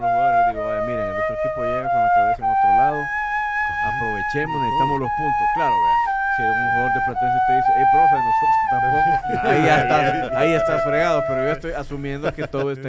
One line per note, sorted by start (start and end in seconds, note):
0.00 0.53 F5
0.53 1.82 D#5
1.82 2.35 F5
2.40 2.91 G5
2.91 4.46 G#5
4.46 4.99 A#5
5.03 5.55 G#5
5.56 6.06 A#5
6.06 7.11 G5
7.13 7.63 F#5
7.63 8.15 G5
8.15 8.67 A5
8.67 9.19 G5
9.21 10.26 F#5
10.28 11.59 E5